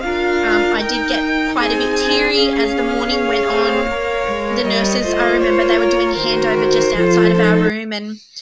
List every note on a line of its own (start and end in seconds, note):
0.00 0.80 D4
0.00 0.79 F4
0.00 1.58 A#4
0.00 0.77 F5
0.78 2.33 D#4
0.78 1.57 D#4
0.78 1.55 G5
1.56 2.33 C4
1.56 3.10 G#4
1.56 2.33 G#5
2.33 3.48 C#4
2.33 3.08 C#4
2.33 4.64 F5
3.08 3.84 G#4
3.08 5.01 C#5
3.48 3.87 C4
3.87 4.26 A#3
3.87 5.03 A#4
4.28 4.63 G#3
4.63 5.01 G3
4.63 5.40 D#5
5.01 5.40 A3
5.01 6.19 F4
5.01 5.78 C5
5.40 6.16 A#3
5.40 6.15 C#5
5.81 6.96 A#4
6.15 6.93 D#3
6.15 6.96 F#4
6.15 7.69 C5
6.95 7.70 F3
6.95 7.35 F4
6.95 7.70 A4
7.36 7.70 D#4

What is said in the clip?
Um, I did get quite a bit teary as the morning went on. The nurses, I remember they were doing handover just outside of our room, and